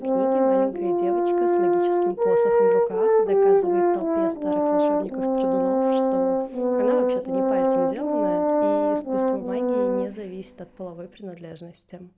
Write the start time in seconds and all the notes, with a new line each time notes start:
0.00 C4
0.74 F4
2.17 A#4
2.90 A4
3.26 G4
3.62 F4
3.98 E4
4.35 D4
5.09 C4
6.52 B3
7.24 C4
7.96 D4
9.04 C4
9.38 B3